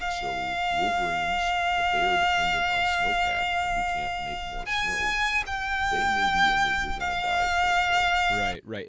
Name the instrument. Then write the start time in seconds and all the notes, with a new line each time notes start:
violin
0.00 F5
4.65 G#5
5.46 G5
6.99 F5